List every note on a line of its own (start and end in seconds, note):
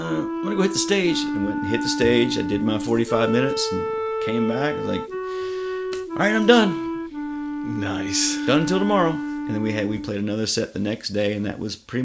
0.00 1.02 E4
1.02 3.05 D4
3.05 5.08 A4
5.08 6.06 F#4
6.06 7.08 E4
7.10 10.12 D4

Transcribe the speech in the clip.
I'm gonna go hit the stage, and went and hit the stage. I did my 45 minutes and came back. I was like, all right, I'm done, Nice. done until tomorrow. And then we had we played another set the next day, and that was pretty